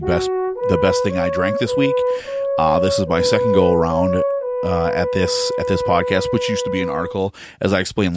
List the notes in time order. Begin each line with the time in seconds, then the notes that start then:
0.02 F#4
0.55 B4
1.08 C#5
1.65 B4
2.24 C#5
3.06 B4
3.87 C#5
4.41 B4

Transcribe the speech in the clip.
best the best thing I drank this week. Uh, this is my second go around uh, at this at this podcast, which used to be an article, as I explained